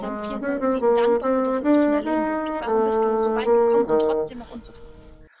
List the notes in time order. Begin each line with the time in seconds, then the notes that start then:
0.00 G#3
0.40 C#4
0.60 C4
0.80 A#3
1.21 C4
1.62 D4
2.04 D#4
2.65 A3
3.44 A#3
3.87 D#3